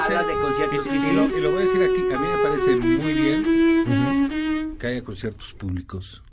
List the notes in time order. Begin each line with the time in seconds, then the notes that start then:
0.00 G#4
0.85 C#4
1.29 F#4
2.14 G#4
2.57 F#4
2.82 E4
3.00 D#4
3.44 E4
3.86 C#4
4.30 D#4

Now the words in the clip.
salas de conciertos y, y lo, y lo voy a decir aquí. A mí me parece muy bien Ujú. que haya conciertos públicos.